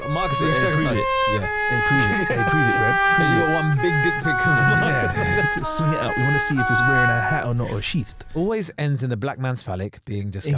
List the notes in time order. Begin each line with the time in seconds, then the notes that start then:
0.00 C#5
0.93 C5
1.41 G#4
2.35 G4
3.76 G#4
4.23 F#4
5.14 G#4
5.61 D#4
6.06 G#4
6.56 F#4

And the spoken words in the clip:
Marcus prove circumcised. it. Yeah. Hey, prove it. Hey, prove it, Rev. Prove And you it. got one big dick pic of Marcus. Yeah, just swing it out. We want to see if it's wearing a hat or not, or sheathed. Always ends in the black man's phallic being discussed.